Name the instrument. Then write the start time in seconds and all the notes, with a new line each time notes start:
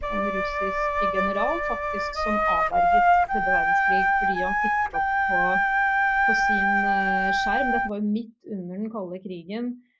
flute
0.01 D5
2.14 D#5
2.71 F5
3.28 G5
4.33 G#5
4.92 G5